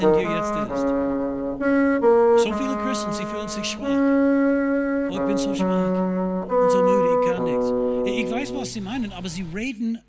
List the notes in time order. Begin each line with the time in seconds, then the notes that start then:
0.00 D#3
0.23 G#3
0.67 C#3
1.59 C#4
2.01 A#3
2.49 G#3
3.80 C#4
5.13 C#3
5.57 F#3
6.48 B3
7.35 B2